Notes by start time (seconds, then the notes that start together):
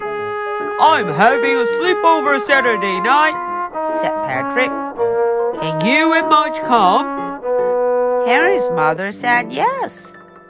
0.00 G#4
1.24 A#4
1.84 G#4
2.47 F4
3.73 D#4
4.32 C#4
4.96 A#3
5.56 D#4
6.82 C#4
7.41 B3